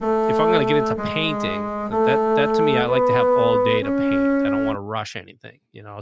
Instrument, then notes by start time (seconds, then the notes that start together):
bassoon
0.00 A3
0.97 G#3
1.90 A3
2.86 B3
3.80 C#4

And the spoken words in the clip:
if I'm going to get into painting, that that to me, I like to have all day to paint. I don't want to rush anything, you know.